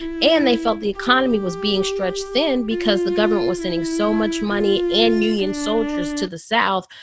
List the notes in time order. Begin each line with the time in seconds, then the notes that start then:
0.00 E4
0.94 G4
2.69 F4
3.58 E4
4.49 F4
5.39 D4